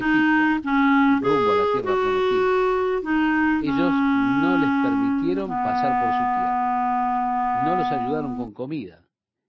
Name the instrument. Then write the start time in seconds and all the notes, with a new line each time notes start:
clarinet
0.00 D#4
0.63 C#4
1.21 G#4
1.83 F#4
3.02 D#4
3.63 C#4
5.45 B3